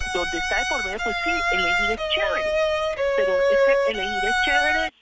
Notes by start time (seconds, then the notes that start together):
0.00 F#5
0.98 F5
1.97 D#5
2.96 C#5
3.93 F#5